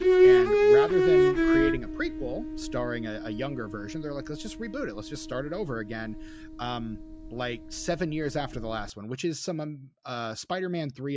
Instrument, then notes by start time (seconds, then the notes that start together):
viola
0.00 F#4
0.45 G#4
0.90 F#4
1.35 E4
1.76 D#4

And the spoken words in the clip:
and rather than creating a prequel starring a, a younger version, they're like, let's just reboot it. Let's just start it over again. Um, like seven years after the last one, which is some um, uh, Spider-Man Three,